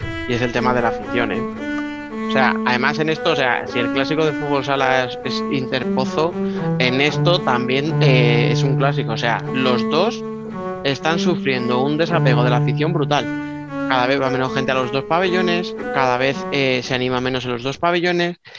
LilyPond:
\new Staff \with { instrumentName = "double bass" } { \time 4/4 \tempo 4 = 114 e'4 a8 b8 cis'8 a8 d'4 | a2 b4 cis'4 | d'4 b4 a4 g8 fis8 | g8 e8 fis8 d8 a4 d4~ |
d2 a2 | fis4 g4 a4 d4~ | d4 d'4 cis'4 b8 a8 | gis4 a4 b4 fis4 | }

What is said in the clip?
y es el tema de la afición, ¿eh? O sea, además en esto, o sea, si el clásico de fútbol sala es, es Interpozo, en esto también eh, es un clásico. O sea, los dos están sufriendo un desapego de la afición brutal. Cada vez va menos gente a los dos pabellones, cada vez eh, se anima menos en los dos pabellones,